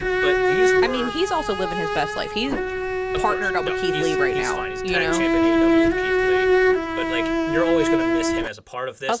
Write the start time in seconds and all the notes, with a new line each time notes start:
0.00 F#4
0.83 G#4
2.55 F#4
5.07 E4
5.91 F#4
6.74 E4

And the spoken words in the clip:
But these were. I mean, he's also living his best life. He's Of course. partnered up with No, Keith Lee right he's now. Fine. He's you tag know, champion AEW with Keith Lee. But like, you're always gonna miss him as a part of this.